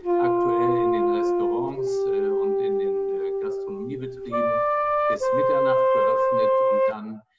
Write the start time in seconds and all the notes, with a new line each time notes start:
0.00 F4
1.71 G4
4.30 D5
5.19 C5